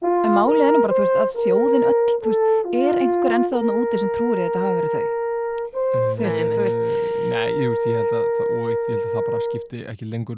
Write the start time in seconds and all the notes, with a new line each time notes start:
0.02 F4
0.45 A#4
0.87 C5
1.34 A#4
2.22 A4
2.64 F4
3.51 A#4
5.73 C5
6.17 A#4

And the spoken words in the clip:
En málið er nú bara, þú veist, að þjóðin öll, þú veist, er einhver ennþá þarna úti sem trúri að þetta hafi verið þau? uh, Nei, þú veist. nei, ég, veist, ég held að og ég held að það bara skipti ekki lengur